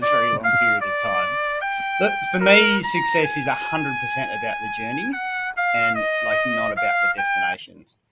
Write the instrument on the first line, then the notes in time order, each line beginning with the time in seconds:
trumpet
0.01 D5
0.43 F5
0.80 D5
1.61 G5
2.40 A#4
2.82 A#5
3.23 G#5
5.12 F#5
5.56 F5
5.94 D#5
6.75 F5
7.17 G5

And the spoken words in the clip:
very long period of time. For me, success is hundred percent about the journey, and like not about the destination.